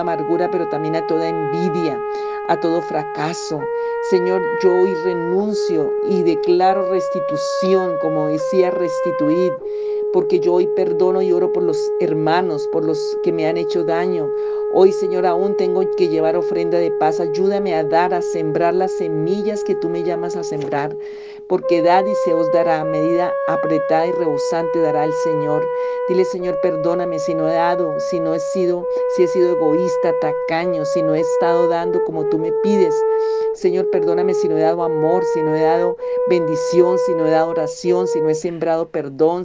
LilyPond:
\new Staff \with { instrumentName = "horn" } { \time 4/4 \tempo 4 = 50 gis'2. ais'4~ | ais'8 gis'4 cis''4. c''4 | gis'1~ | gis'1~ |
gis'2 c''4 cis''4 | b'2 cis''2 | b'4. cis''8 b'8 a'16 gis'16 a'4 | gis'4 ais'4 b'4. ais'8 | }